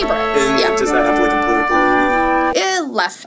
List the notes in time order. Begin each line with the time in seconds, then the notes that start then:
0.00 A3 A4 C#5 E5
0.83 D4 D5 F#5
1.69 B3 D4 G5
2.11 E4